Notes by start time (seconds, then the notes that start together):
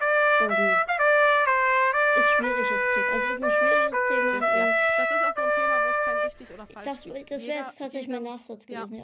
0.00 D5
0.49 E5
0.87 F5
0.98 D5
1.46 C5
1.93 D5
2.42 B4
3.42 D5
3.92 B4
4.40 E5
5.35 D5